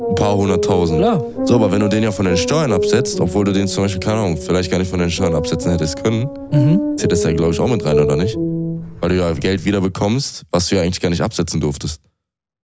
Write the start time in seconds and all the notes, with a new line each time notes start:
0.00 A#3
0.44 G#3
0.88 A#3
1.36 C4
1.77 C#4
2.27 B3
2.66 G#3
3.13 F#3
5.17 B3
5.60 C#4
6.51 D4
6.98 G#3
7.87 A3
8.33 E3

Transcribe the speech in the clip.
paar hunderttausend. klar. So, aber wenn du den ja von den Steuern absetzt, obwohl du den zum Beispiel, keine Ahnung, vielleicht gar nicht von den Steuern absetzen hättest können, Mhm. zählt das ja, glaube ich, auch mit rein, oder nicht? Weil du ja Geld wieder bekommst, was du ja eigentlich gar nicht absetzen durftest.